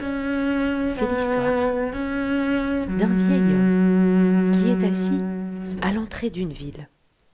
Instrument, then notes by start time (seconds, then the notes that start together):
cello
0.00 C#4
0.96 B3
1.93 C#4
2.87 F#3